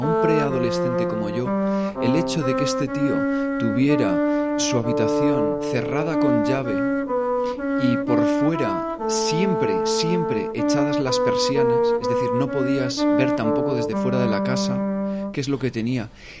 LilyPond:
\new Staff \with { instrumentName = "bassoon" } { \time 4/4 \tempo 4 = 125 a4 f2 g4 | c4 c'4 cis'2 | d'2 d2~ | d8. d'4 cis'4 b4 cis'16~ |
cis'8. d'4 e'4 a4~ a16~ | a2 d'4 b4 | ais4 b4 cis'4 d'4 | d4 g2. | }